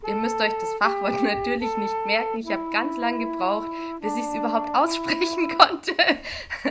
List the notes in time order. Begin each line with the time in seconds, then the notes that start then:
0.02 A4
0.80 G4
1.59 A4
2.41 E4
3.99 D4
4.81 E4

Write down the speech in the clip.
Ihr müsst euch das Fachwort natürlich nicht merken. Ich habe ganz lange gebraucht, bis ich es überhaupt aussprechen konnte.